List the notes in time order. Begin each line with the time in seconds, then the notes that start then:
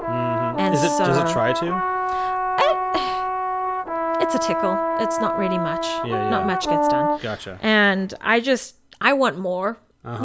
0.00 E4
0.54 D4
1.11 E4
1.68 F#4
3.86 E4
6.11 F#4
6.64 D4